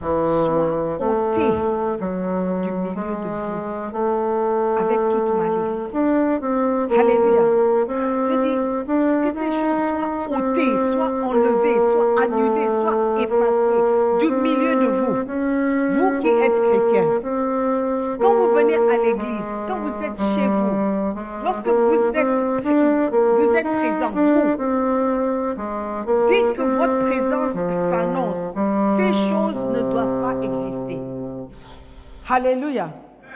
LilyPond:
\new Staff \with { instrumentName = "bassoon" } { \time 4/4 \tempo 4 = 61 e4 a4 fis4 gis4 | a2 d'8 c'8 ais4 | c'4 d'8 dis'4 c'4 ais8~ | ais8 a4 ais4 c'4 cis'8~ |
cis'8 ais4 c'4 ais4 gis8~ | gis8 g4 gis8 ais8 c'8 d'8 ais8 | dis'8 d'8 c'4 gis8 ais8 c'4 | f4 g4 c2 | }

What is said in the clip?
soit ôtée du milieu de vous avec toute malice. Alléluia. Je dis que ces choses soient ôtées, soient enlevées, soient annulées, soient effacées du milieu de vous. Vous qui êtes chrétiens. Quand vous venez à l'église, quand vous êtes chez vous, lorsque vous êtes, vous êtes présent, vous, dès que votre présence s'annonce, ces choses ne doivent pas exister. Alléluia.